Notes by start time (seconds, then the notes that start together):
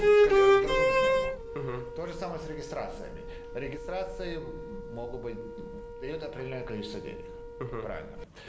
0.00 G#4
0.30 G4
0.67 C5
1.36 A#4